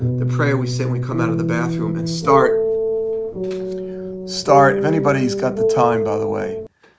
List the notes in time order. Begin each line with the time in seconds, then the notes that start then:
0.00 B2
1.11 E3
2.22 A3
3.33 F#3
4.45 G3
5.55 A3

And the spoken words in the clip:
the prayer we say when we come out of the bathroom, and start. Start. If anybody's got the time, by the way,